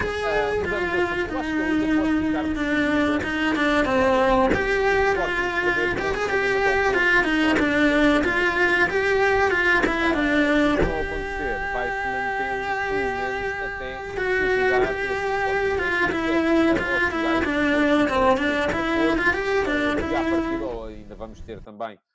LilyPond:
\new Staff \with { instrumentName = "cello" } { \time 4/4 \tempo 4 = 93 gis'4 f'4 dis'2 | d'4 dis'8 d'8 c'4 g'4 | f'4~ f'16 g'16 gis'16 g'4 f'8 dis'8 d'16~ | d'8. f'4 g'4 f'8 e'8 d'16~ |
d'8. g'2.~ g'16~ | g'2 fis'4 g'4~ | g'8 f'8 e'4 f'8 e'8 d'4 | c'8 d'8 e'8. f'16 g'8 d'8 e'4 | }